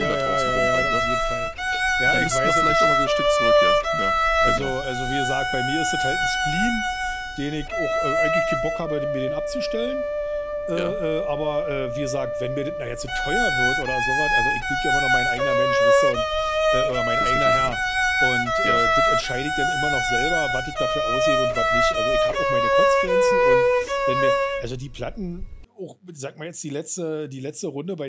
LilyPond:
\new Staff \with { instrumentName = "violin" } { \time 4/4 \tempo 4 = 78 e''2 fis''4 e''4 | d''4 e''4 fis''2~ | fis''2 e''4. d''8~ | d''1~ |
d''4 fis''4 gis''4 fis''4 | cis''4 dis''4 e''4 fis''4 | e''4 fis''2 dis''4 | e''8 dis''8 cis''4 b'4 cis''4 | }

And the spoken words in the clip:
ja, da draußen ja, ja, ja, auf ne? jeden Fall. Ja, da ich müssten weiß, wir vielleicht auch mal wieder ein Stück zurück, ja. ja also, genau. also wie gesagt, bei mir ist das halt ein Spleen, den ich auch äh, eigentlich keinen Bock habe, mir den abzustellen. Äh, ja. Äh, aber äh, wie gesagt, wenn mir das nachher zu teuer wird oder sowas, also ich bin ja immer noch mein eigener Mensch, wisst ihr, und, äh, oder mein das eigener Herr. Und ja. äh, das entscheide ich dann immer noch selber, was ich dafür aushebe und was nicht. Also ich habe auch meine Kotzgrenzen und wenn mir, also die Platten, auch, sag mal jetzt, die letzte, die letzte Runde bei